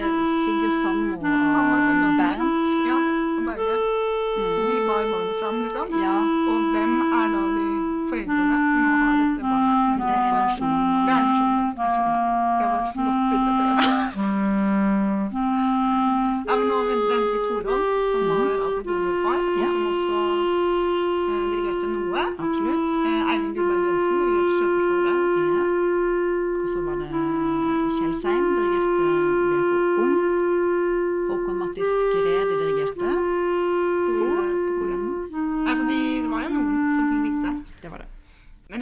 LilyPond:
\new Staff \with { instrumentName = "clarinet" } { \time 4/4 \tempo 4 = 51 e'4 d'4 e'4 a'4~ | a'4 e'2 d'4 | c'8 b8 c'4 ais4 c'4 | g4 c'4 gis'4 g'4 |
f'2. e'4 | f'2. e'4 | f'2. g'4 | f'2 dis'4 d'4 | }